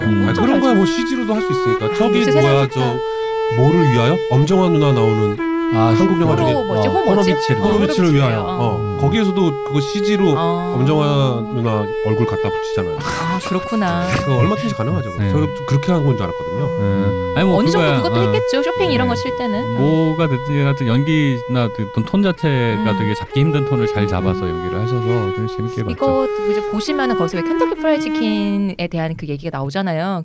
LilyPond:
\new Staff \with { instrumentName = "violin" } { \time 4/4 \tempo 4 = 67 e'4. fis'8 gis'4 a'4~ | a'4 gis'4 e'4 a'4~ | a'4 gis'2.~ | gis'4 a'4. b'8 cis''4~ |
cis''4 b'2.~ | b'1~ | b'4 ais'4 gis'4 fis'4~ | fis'4 gis'4 fis'8 e'8 dis'4 | }